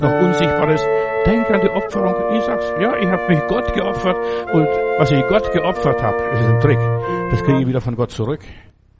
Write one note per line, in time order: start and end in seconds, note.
0.00 0.63 D4
0.00 1.91 A4
0.00 0.66 D5
0.00 0.62 F#5
0.62 1.91 A3
0.62 1.91 C#5
0.62 1.90 E5
1.91 4.47 A#3
1.91 7.46 F4
1.91 3.82 D5
1.91 4.45 D5
3.82 4.46 A#4
4.45 5.74 A3
4.45 5.73 C5
4.45 5.41 F5
5.43 5.74 D#5
5.73 6.38 A#3
5.73 7.33 A#4
5.73 7.01 D5
6.38 7.02 A#2
7.01 7.70 F3
7.01 7.65 C5
7.33 7.65 A4
7.46 7.62 D#4